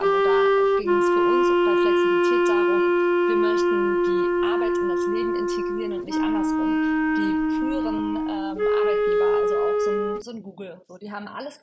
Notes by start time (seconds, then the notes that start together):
0.00 G4
0.83 F4
6.07 D#4
8.55 G#4